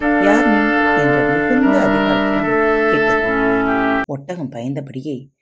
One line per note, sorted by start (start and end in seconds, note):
0.00 0.80 D4
0.00 3.25 D4
0.00 1.61 A4
0.00 1.62 F5
0.83 1.64 D3
1.61 2.45 G3
1.61 2.42 A#4
1.61 4.04 E5
2.42 3.20 A3
2.42 3.64 A4
3.20 4.01 A2
3.20 4.04 C#4
3.66 4.04 G4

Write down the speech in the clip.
யார் நீ? என்ற மிகுந்த அதிகாரத்துடன் கேட்டது. ஒட்டகம் பயந்தபடியே